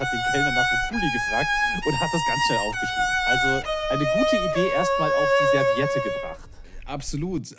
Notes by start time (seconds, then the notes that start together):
0.00 F#5
0.93 G#5
1.82 A#5
2.73 F#5
3.65 D#5
4.54 C#5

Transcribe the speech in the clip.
hat den Kellner nach dem Kuli gefragt und hat das ganz schnell aufgeschrieben. Also eine gute Idee erstmal auf die Serviette gebracht. Absolut,